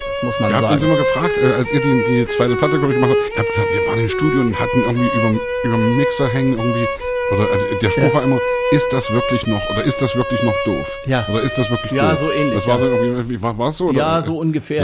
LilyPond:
\new Staff \with { instrumentName = "violin" } { \time 4/4 \tempo 4 = 146 cis''2 c''4 gis'4 | ais'4. gis'8 fis'4 gis'4 | ais'2 fis'4 b'4 | cis''4 b'2. |
cis''4 b'2 ais'4 | b'2 cis''4 dis''4 | cis''2. dis''4~ | dis''4 cis''2 b'4 | }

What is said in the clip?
Das muss man Ihr habt uns sagen. immer gefragt, äh, als ihr die, die zweite Platte, glaube ich, gemacht habt, ihr habt gesagt, wir waren im Studio und hatten irgendwie über über Mixer hängen irgendwie oder äh, der Spruch Ja. war immer, ist das wirklich noch oder ist das wirklich noch doof? Ja. Oder ist das wirklich Ja, doof? so ähnlich, Das war ja. so irgendwie, wie war war's so? Oder? Ja, so ungefähr.